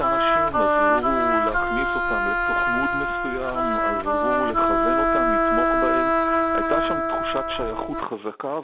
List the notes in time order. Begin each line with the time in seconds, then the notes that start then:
0.00 E4
0.52 D4
1.01 E4
1.52 F4
3.53 E4
4.04 D4
4.52 E4